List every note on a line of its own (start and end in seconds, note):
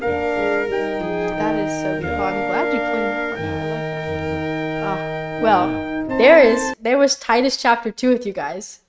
0.00 0.35 A#3
0.00 0.67 D4
0.00 1.01 A#4
0.00 0.68 F5
0.36 0.68 G#3
0.67 0.98 G3
0.67 2.02 D#4
0.67 2.02 G5
0.98 1.32 F3
0.98 1.35 G#4
1.36 2.04 D#3
1.36 6.08 A#4
2.02 3.36 A#3
2.02 3.38 D4
2.02 3.35 F5
3.35 5.38 D#3
3.35 6.74 D#4
3.35 6.05 G5
5.38 6.05 D#4
6.07 6.74 C4
6.07 6.74 C5
6.07 6.74 A5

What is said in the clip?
Yeah. That is so beautiful. I'm glad you pointed that part out. I like that. I don't know. Ah, well, there is there was Titus chapter two with you guys.